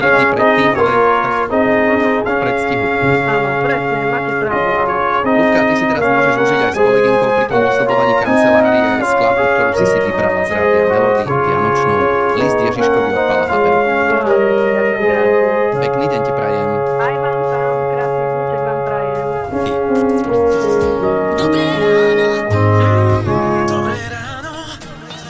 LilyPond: <<
  \new Staff \with { instrumentName = "trumpet" } { \time 4/4 \tempo 4 = 80 f''8 dis''8 cis''4 dis''4 f''4~ | f''2 dis''8 cis''8 dis''4 | f''8 fis''8 gis''4 fis''8 ais''8 gis''8 fis''8 | f''4 dis''2 cis''4~ |
cis''4 fis''4 f''4 dis''4~ | dis''4 f''2.~ | f''1 | dis''2. cis''4 | }
  \new Staff \with { instrumentName = "horn" } { \time 4/4 gis'4 ais'4 gis'2~ | gis'1 | cis''8 ais'8 c''4 cis''4 dis''4 | cis''2 c''4 gis'4~ |
gis'4 ais'8 c''8 cis''2 | c''4 cis''2.~ | cis''2 gis'4 ais'4~ | ais'4 gis'4. fis'8 f'4 | }
  \new Staff \with { instrumentName = "trombone" } { \time 4/4 cis'8 dis'8 f'4 dis'4 cis'4~ | cis'2 f'4 dis'4 | cis'4 gis'4 fis'8 f'8 dis'4 | f'8 gis'8 ais'8 dis'8 gis'8 fis'8 f'4~ |
f'8 dis'8 cis'8 dis'8 f'8 cis'8 ais'4 | gis'1~ | gis'2 cis'2~ | cis'2 c'4 gis4 | }
  \new Staff \with { instrumentName = "tuba" } { \time 4/4 cis'8 c'8 ais4 c'4 cis'4 | cis2 cis'4 c'4 | ais4 gis4 ais4 c'4 | cis'4 fis4 gis4 cis4 |
cis'8 b8 ais4 gis4 g4 | gis4 cis2.~ | cis2 cis'8 c'8 ais8 gis8 | fis8 dis8 gis4 gis,4 cis4 | }
>>